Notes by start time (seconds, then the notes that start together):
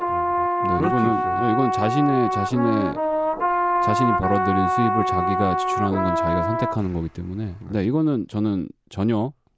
0.00 F4
0.82 F#4
2.52 C#4
2.94 D#4
3.40 F4
4.22 F#4
5.93 E4